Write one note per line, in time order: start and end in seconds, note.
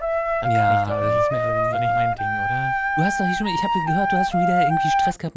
0.00 0.42 E5
0.42 0.85 F5
0.88 1.29 D5
1.29 1.72 D#5
1.72 2.15 F5
2.17 3.43 G5
3.43 3.86 A#5
3.86 4.29 G5
4.31 4.69 F5
4.69 5.12 G5